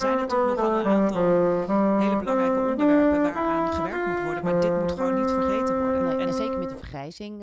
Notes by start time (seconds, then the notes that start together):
0.00 C4
0.29 B3
0.56 A3
0.83 G3
1.13 F3
1.67 G3
2.25 C4
2.77 D4
3.34 E4
3.91 F4
4.42 F3
4.95 C4